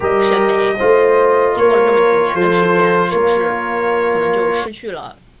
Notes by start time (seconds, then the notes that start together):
0.00 G3 G4 A#4 D#5
0.77 A3 F4 C5
1.53 A#3 A#4 C#5
2.34 F3 A4 C5
3.10 A#3 A#4 C#5